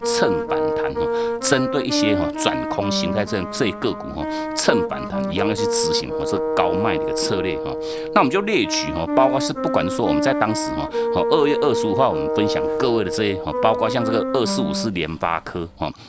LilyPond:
\new Staff \with { instrumentName = "bassoon" } { \time 4/4 \tempo 4 = 129 ais4 dis4 ais4 c'4 | d'4 dis'4 g4 gis4~ | gis4 dis'4 ais8 gis8 g8 dis8 | ais4 dis2.~ |
dis2~ dis8 dis'4 d'8~ | d'8 c'4 d'4 dis'4 ais8~ | ais2 dis2~ | dis4 b4 c'4 g4 | }